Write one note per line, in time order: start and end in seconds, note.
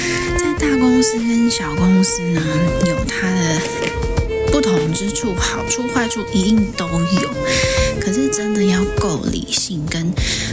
0.00 0.58 F4
0.58 1.19 A4
1.20 2.43 A#4
2.44 3.05 C5
3.06 4.27 A#4
4.27 4.88 A4
4.88 6.72 A#4
6.73 7.34 C#5
7.34 7.95 C5
7.95 9.17 G#4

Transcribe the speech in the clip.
在大公司跟小公司呢，有它的。不同之处，好处坏处一定都有，可是真的要够理性跟